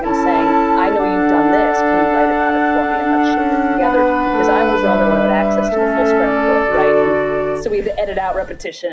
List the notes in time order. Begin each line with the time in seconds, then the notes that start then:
0.00 C#4 E4 A4 A5
0.97 D4 F#5
3.36 C#4
3.80 B3 B4
4.32 A3
4.79 G3 E5
5.69 A3 C#4 A4
6.22 D5
6.68 D3 F#4